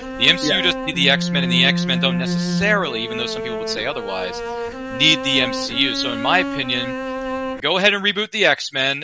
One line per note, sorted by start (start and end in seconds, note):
0.00 0.94 C4
0.94 2.82 F3
2.82 3.77 A3
3.79 4.72 A#3
4.72 5.67 C4
5.72 6.61 C#4
6.61 7.57 C4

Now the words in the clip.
The MCU Yeah. doesn't need the X-Men and the X-Men don't necessarily, even though some people would say otherwise, need the MCU. So in my opinion, go ahead and reboot the X-Men.